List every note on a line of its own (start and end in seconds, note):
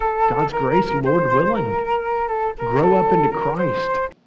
0.00 0.51 A4
0.51 1.03 A#4
1.05 1.54 C5
1.54 2.28 A#4
2.28 2.53 A4
2.58 2.82 A#4
2.82 3.31 A4
3.31 3.56 A#4
3.58 4.09 C5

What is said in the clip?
God's grace, Lord willing, grow up into Christ